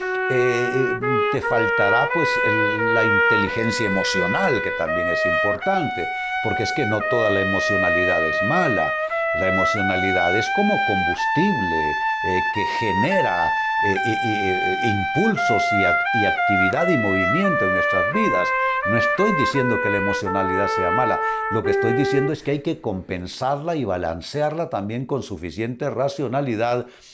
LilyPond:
\new Staff \with { instrumentName = "trumpet" } { \time 4/4 \tempo 4 = 86 fis'4. gis'8 ais'4 b'4 | ais'4 b'2 dis''4 | fis''2 dis''2~ | dis''4 e''4 fis''4 g''4 |
a''2 ais''8. a''4~ a''16 | g''2 f''4 g''8 f''8 | e''4 d''4 c''4 d''8 c''8 | b'4 a'2 g'4 | }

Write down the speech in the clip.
eh, te faltará pues la inteligencia emocional, que también es importante, porque es que no toda la emocionalidad es mala. La emocionalidad es como combustible eh, que genera eh, impulsos y, y actividad y movimiento en nuestras vidas. No estoy diciendo que la emocionalidad sea mala, lo que estoy diciendo es que hay que compensarla y balancearla también con suficiente racionalidad